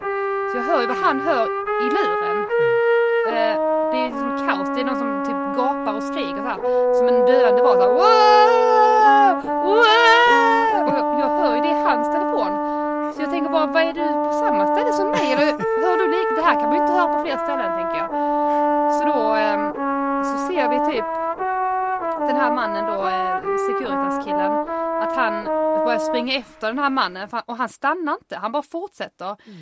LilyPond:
\new Staff \with { instrumentName = "trombone" } { \time 4/4 \tempo 4 = 73 g'2 gis'4 ais'4 | dis'4 cis'2. | b2. cis'8 d'8 | e'8 cis'8 d'2. |
cis'4 d'2 a'4 | d'4 e'4 d'2 | cis'4 d'8 e'8 fis'8. e'16 d'8 e'8 | fis'8 g'8 cis'8 d'8 e'4 dis'4 | }